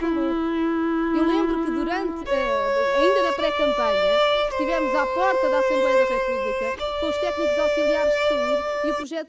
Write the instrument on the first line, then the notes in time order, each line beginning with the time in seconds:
violin
0.00 E4
2.25 C#5
3.38 D5
4.50 C5
6.79 D5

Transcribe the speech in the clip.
falou. Eu lembro que durante, eh, ainda na pré-campanha, estivemos à porta da Assembleia da República com os técnicos auxiliares de saúde e o projeto